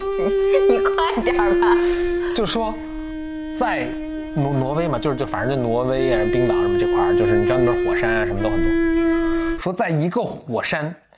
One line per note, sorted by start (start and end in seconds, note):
0.00 1.20 G4
1.20 2.40 F4
2.40 5.97 D#4
5.97 8.37 F4
8.38 9.58 E4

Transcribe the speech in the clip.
你你快点吧。就是说，在挪挪威嘛，就是就反正就挪威啊、冰岛什么这块儿，就是你知道那边火山啊什么都很多。说在一个火山